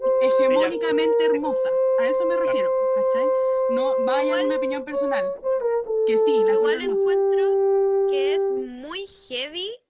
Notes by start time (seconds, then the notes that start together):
0.00 C5
0.71 A#4
1.42 C5
4.89 C#5
5.42 C5
5.60 A#4
5.86 A4
6.81 G4